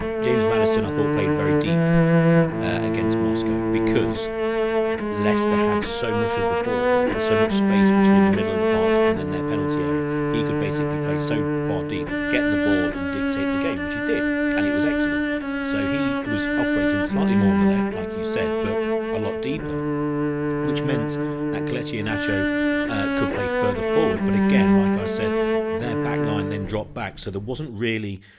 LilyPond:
\new Staff \with { instrumentName = "cello" } { \time 4/4 \tempo 4 = 72 a4 d4 e4 a,4~ | a,4 a4 gis4 ais4 | b8 a8 g4 a4 d4~ | d2~ d8 d'4 cis'8~ |
cis'8 d'2 cis'4 d'8~ | d'8 g4 a2 d8~ | d2~ d8 d'4 cis'8 | b8 a8 g4 a4 d4 | }